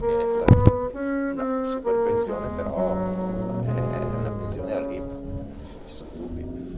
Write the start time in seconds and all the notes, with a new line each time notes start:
0.00 A#3
0.43 B3
0.93 C#4
1.35 C4
1.83 A#3
2.26 G#3
2.75 F#3
3.65 G#3
4.55 C#3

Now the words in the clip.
che sarebbe super pensione, però è una pensione arriva, non ci sono dubbi.